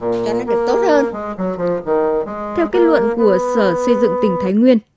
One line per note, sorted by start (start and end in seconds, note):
0.00 0.45 A#2
0.46 1.12 A#3
1.12 1.35 G#3
1.37 1.57 F#3
1.57 1.79 F3
1.85 2.25 D#3
2.25 2.70 G#3
2.71 3.17 A#3
3.17 4.50 B3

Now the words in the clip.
cho nó được tốt hơn. Theo kết luận của Sở Xây dựng tỉnh Thái Nguyên,